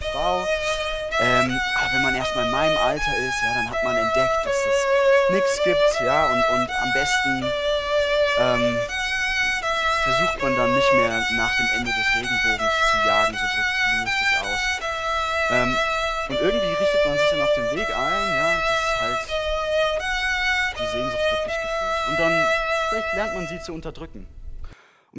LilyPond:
\new Staff \with { instrumentName = "violin" } { \time 4/4 \tempo 4 = 81 dis''4. e''8 fis''4 dis''4 | gis''4 e''4 cis''4. d''8 | e''4 fis''4 d''2 | fis''4 e''4 cis''4 fis''4 |
g''8 fis''8 e''4 fis''4 g''8 fis''8 | e''2 d''2 | e''2 dis''4 fis''4 | dis''4 e''2. | }